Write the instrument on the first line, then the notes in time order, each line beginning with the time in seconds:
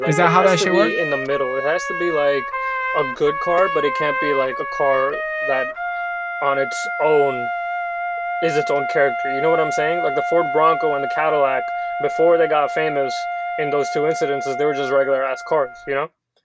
trumpet
0.01 G#4
0.63 D#5
1.29 C#5
2.52 C5
3.24 C#5
3.83 C5
4.49 C#5
5.10 D#5
5.75 F5